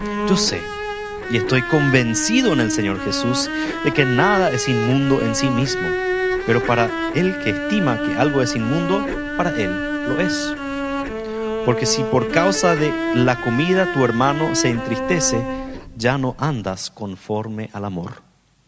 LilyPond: \new Staff \with { instrumentName = "cello" } { \time 4/4 \tempo 4 = 122 gis4 gis'4. fis'8 f'4 | dis'2 cis'4 dis'8 e'8 | fis'4 gis'4 cis'4. fis'8~ | fis'4 g'8 fis'8 e'8 d'4.~ |
d'4. cis'4 d'4.~ | d'4. cis'4 a4.~ | a4 d'8 a'8 e'4 f'4~ | f'4 e'4 c'2 | }